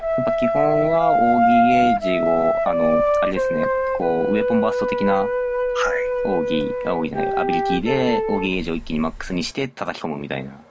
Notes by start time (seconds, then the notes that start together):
0.00 E5
0.99 F5
2.00 E5
2.65 D5
3.35 C5
4.00 B4
7.13 G4
7.84 A4